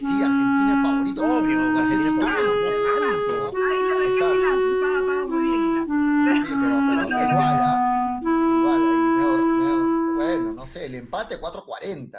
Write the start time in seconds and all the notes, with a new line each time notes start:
0.00 C#4
1.15 D#4
2.32 G#4
3.52 F#4
5.27 E4
5.86 D4
6.45 C#4
7.08 B3
8.21 E4